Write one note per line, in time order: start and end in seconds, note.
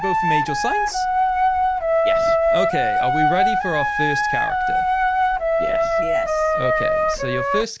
0.00 0.45 A5
0.45 0.90 G#5
0.92 1.80 F#5
1.80 2.70 E5
2.70 3.59 F#5
3.59 4.49 G#5
4.49 5.38 F#5
5.39 6.26 E5
6.26 7.15 D#5
7.18 7.62 C#5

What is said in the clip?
both made your signs? Yes. Okay, are we ready for our first character? Yes. Yes. Okay, so your first